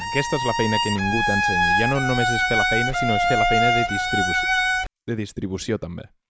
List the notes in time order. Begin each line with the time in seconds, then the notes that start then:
0.00 A#5
0.98 G#5
1.94 F#5
2.93 F5
3.88 F#5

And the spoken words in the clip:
Aquesta és la feina que ningú t'ensenya. Ja no només és fer la feina, sinó és fer la feina de distribució. De distribució, també.